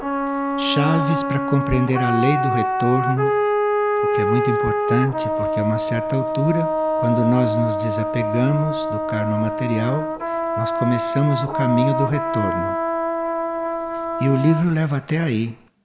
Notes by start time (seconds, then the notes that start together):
0.00 C#4
1.94 F#4
3.17 G#4
5.11 D#4
10.19 E4
11.51 D#4
12.11 E4